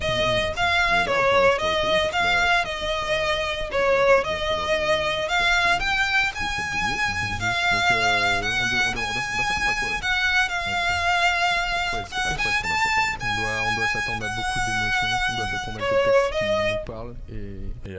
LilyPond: \new Staff \with { instrumentName = "violin" } { \time 4/4 \tempo 4 = 114 dis''4 f''4 cis''4 dis''4 | f''4 dis''2 cis''4 | dis''2 f''4 g''4 | gis''2 f''2 |
fis''4 gis''2 fis''4 | f''2. fis''8 gis''8 | a''4 gis''2 fis''4~ | fis''2 cis''4 dis''4 | }